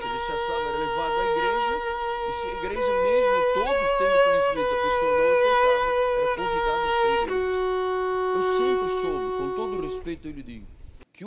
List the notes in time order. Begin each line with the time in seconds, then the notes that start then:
0.00 A#4
2.75 B4
3.66 C#5
4.55 B4
6.36 A#4
7.28 F#4